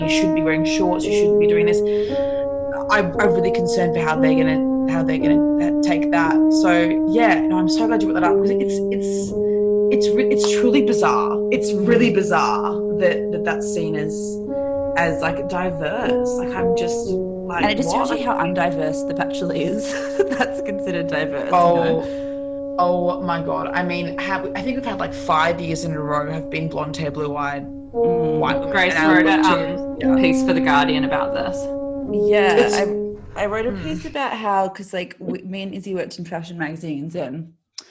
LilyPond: \new Staff \with { instrumentName = "tuba" } { \time 4/4 \tempo 4 = 58 dis'4 gis4 cis'4 ais4 | c'4 d'4 dis'2 | g4 gis2.~ | gis2 cis'4. b8 |
ais8 fis8 cis'2.~ | cis'1~ | cis'2. ais8 cis'8 | dis'8 cis'8 c'4 cis'4 gis4 | }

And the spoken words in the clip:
You shouldn't be wearing shorts. You shouldn't be doing this. I, i'm really concerned for how they're gonna how they're gonna uh, take that so yeah no, i'm so glad you brought that up because it's it's it's re- it's truly bizarre. It's really Mm. bizarre that, that that's seen as as like diverse. Like I'm just like And it just what? tells you how undiverse The Bachelor is. That's considered diverse. you know? Oh, oh my god! I mean, have, I think we've had like five years in a row have been blonde hair, blue eyed, Mm. white women. Grace and wrote a, um, yeah. Piece for the Guardian about this. Yeah, It's- I I wrote a Mm. piece about how because like we, me and Izzy worked in fashion magazines and